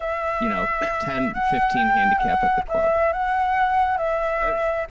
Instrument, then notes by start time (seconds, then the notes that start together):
flute
0.00 E5
1.33 F#5
1.77 G5
2.18 F#5
2.68 E5
3.12 F#5
3.97 E5